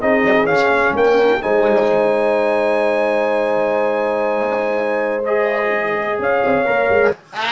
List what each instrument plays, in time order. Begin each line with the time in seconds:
0.00 tuba C4, trombone D#4, horn G#4, trumpet D#5
0.43 tuba C#4, trombone C#4, trumpet F5
0.95 tuba A#3, horn A#4, trumpet G5
1.41 tuba G#3, trombone D#4, horn C5, trumpet G#5
5.24 trombone G#4, trumpet D#5
6.19 tuba C#4, horn C#5, trumpet F5
6.44 tuba C4
6.64 tuba A#3, trombone A#4
6.89 tuba G#3